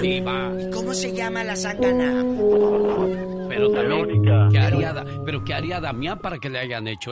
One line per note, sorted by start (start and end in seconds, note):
0.00 1.76 F#3
1.78 2.36 B3
2.36 2.95 G#3
2.95 3.54 F#3
3.54 4.12 G#3
4.12 4.71 G#2
4.72 5.30 C#3